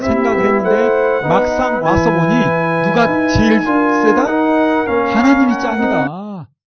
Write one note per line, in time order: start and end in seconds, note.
0.00 0.30 C4
0.00 1.22 E4
0.00 0.63 G4
0.00 0.62 E5
0.34 0.63 B3
0.63 1.23 A3
0.63 1.21 C5
0.63 1.84 F#5
1.21 1.84 B3
1.21 1.82 D#4
1.21 3.64 B4
1.82 3.05 E3
1.82 3.64 E4
1.82 4.26 G#5
3.06 3.66 D#4
3.65 4.24 D4
3.65 4.26 F4
3.65 6.07 A#4
4.24 4.84 D#4
4.24 4.86 D#4
4.24 4.87 F#5
4.86 5.78 A#3
4.86 5.77 C#4
4.86 5.47 F5
5.49 6.07 F#5
5.78 6.07 C4
5.78 6.07 D#4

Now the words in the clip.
생각을 했는데, 막상 와서 보니, 누가 제일 세다? 하나님이 짱이다.